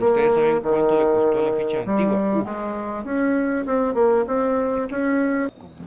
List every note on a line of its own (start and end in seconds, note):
0.00 0.61 A#3
0.62 1.85 D#3
1.85 2.44 G3
2.44 3.04 G#3
3.04 3.65 C#4
3.66 3.94 C4
3.94 4.24 A#3
4.27 4.88 C4
4.90 5.49 C#4